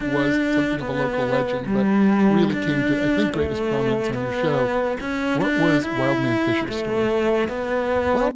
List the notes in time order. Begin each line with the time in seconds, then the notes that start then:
0.00 D4
0.79 B3
1.66 G3
2.52 D4
3.33 A3
4.14 B3
5.00 C#4
5.41 D4
5.83 E4
6.69 A3
7.48 B3